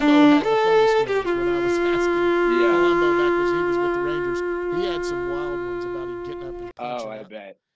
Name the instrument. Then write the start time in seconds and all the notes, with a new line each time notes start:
violin
0.00 D4
0.43 A4
1.07 G4
1.25 F4